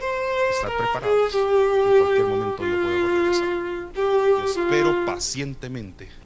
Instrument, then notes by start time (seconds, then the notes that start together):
violin
0.00 C5
0.66 A#4
1.03 G#4
1.32 G4
2.59 F4
3.95 G4
4.55 F4